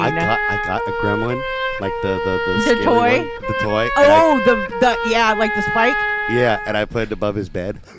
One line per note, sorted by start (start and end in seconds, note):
0.00 0.75 G#4
0.75 1.28 A#4
1.29 1.82 C5
1.82 3.40 A#4
3.42 3.67 C5
3.67 4.16 C#5
4.16 4.68 C5
4.70 5.23 A#4
5.25 6.83 G#4